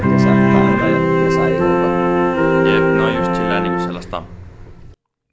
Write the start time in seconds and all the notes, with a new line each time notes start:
0.00 C3 G3 E4 C5
0.79 E3 C4 G4
1.56 F3 F4 A4
2.33 E3 G4 A#4
3.13 F3 F4 A4